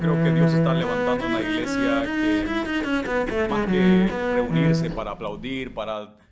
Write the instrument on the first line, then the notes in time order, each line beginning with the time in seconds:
cello
0.00 E3
0.81 B3
1.20 E4
1.41 D#4
1.64 C#4
2.04 D#4
2.46 E4
2.66 D#4
2.84 C#4
3.06 B3
3.29 A3
3.50 G#3
3.67 F#3
4.10 B3
4.50 E3